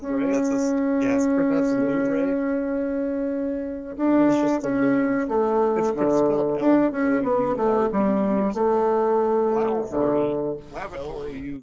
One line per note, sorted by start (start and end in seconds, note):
0.00 3.96 C#4
3.97 4.61 D4
4.61 5.27 C#4
5.28 5.94 A3
5.94 6.60 D3
6.60 6.91 D4
6.91 7.23 C#4
7.23 7.56 B3
7.56 7.89 A3
7.92 8.54 G3
8.54 9.85 A3
9.90 10.56 D3